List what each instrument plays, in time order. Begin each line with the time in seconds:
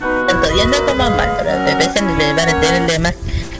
0.00 bassoon B2, clarinet D#4, oboe F#4, flute B4
0.24 clarinet E4, flute C#5
0.47 bassoon B3, clarinet F#4, oboe B4, flute D#5
0.73 bassoon A#3
0.93 bassoon G#3, clarinet G#4, flute F5
1.43 bassoon F#3, clarinet C#4, oboe A#4, flute F#5
1.92 bassoon C#4, clarinet E4, oboe C#5, flute G#5
2.40 bassoon A#3, clarinet C#4, flute F#5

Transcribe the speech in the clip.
Tanto odiando como amando. Los PPC le van a tenerle más